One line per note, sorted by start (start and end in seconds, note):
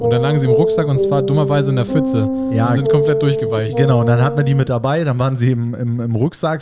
0.00 0.44 A#3
0.44 0.91 A3
0.94 1.87 G3
1.88 2.80 C4
2.80 3.72 A3
3.72 4.66 A#3